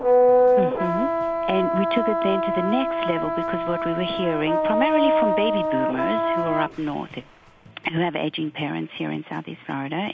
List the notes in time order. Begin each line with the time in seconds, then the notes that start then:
0.00 B3
0.75 E4
4.45 D#4
5.96 E4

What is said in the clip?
Mm-hmm. And we took it then to the next level because what we were hearing, primarily from baby boomers who are up north, who have aging parents here in Southeast Florida,